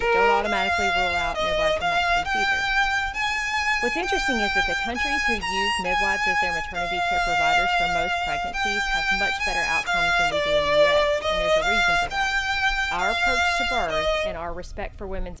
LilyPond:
\new Staff \with { instrumentName = "violin" } { \time 4/4 \tempo 4 = 134 ais'4 f''2 dis''4 | f''4 g''2 gis''4~ | gis''4 g''2 gis''4 | ais''4 gis''2 f''4~ |
f''2. g''4~ | g''4 gis''4 f''4 d''4~ | d''4 dis''4 f''4 g''4~ | g''4 f''2 dis''4 | }